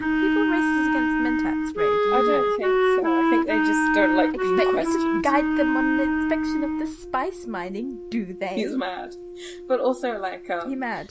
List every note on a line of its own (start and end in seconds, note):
0.00 1.72 D#4
1.74 2.60 G#4
2.60 3.01 F#4
3.01 3.45 E4
3.45 4.32 D#4
4.35 4.78 F#4
4.81 5.24 E4
5.24 6.94 D#4
6.94 11.06 F4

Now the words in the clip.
Are people racist against mentats, Ray? Do you I know? don't think so. I think they just don't like being questioned. Expect me to guide them on an inspection of the spice mining, do they? He's mad. But also, like, um, He mad.